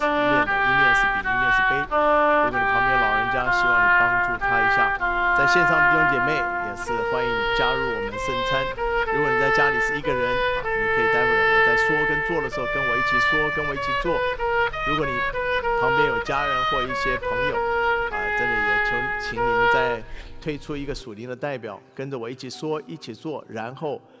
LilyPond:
\new Staff \with { instrumentName = "oboe" } { \time 4/4 \tempo 4 = 96 d'8. g'4~ g'16 fis'4 d'4 | g'4. f'4. g'4 | f'2. ais'4~ | ais'4 c''4 ais'8 a'4. |
b'4 a'2. | d''2 cis''8 b'8 ais'8 dis''8 | cis''8 b'8 ais'4 dis''4 cis''8 b'8 | ais'4 gis'2 ais'4 | }